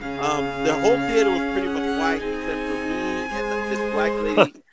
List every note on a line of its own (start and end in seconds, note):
0.00 1.10 C#3
0.00 2.17 C#4
0.00 3.29 G#4
0.00 1.64 F5
1.11 2.20 C#4
1.64 2.19 F#5
2.17 3.30 C4
2.17 3.27 D#4
2.17 4.36 G#5
3.29 4.36 G#3
3.29 4.36 G#4
3.29 4.36 C5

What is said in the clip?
Um, the whole theater was pretty much white, except for me and this black lady